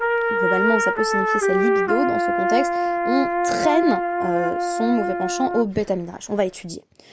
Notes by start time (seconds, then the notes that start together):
0.00 A#4
0.96 A4
1.41 G4
1.87 F4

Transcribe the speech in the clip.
globalement ça peut signifier sa libido dans ce contexte, on traîne euh, son mauvais penchant au bêta midrash. On va étudier.